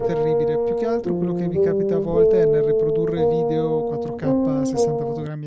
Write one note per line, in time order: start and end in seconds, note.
0.00 1.04 A#3
1.04 1.54 F3
1.54 2.06 G3
2.12 3.16 A3
3.16 4.21 A#3
4.23 4.74 C4
4.74 5.26 A#3